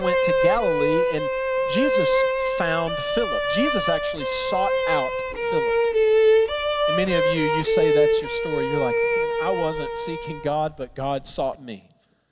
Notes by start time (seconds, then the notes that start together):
0.00 C5
0.59 B4
1.16 C5
2.86 D5
4.19 C5
5.35 A#4
5.93 A4
6.48 D5
7.08 C5
7.35 A#4
7.65 A4
8.22 A#4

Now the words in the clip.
went to Galilee and Jesus found Philip. Jesus actually sought out Philip. And many of you, you say that's your story. You're like, man, I wasn't seeking God, but God sought me.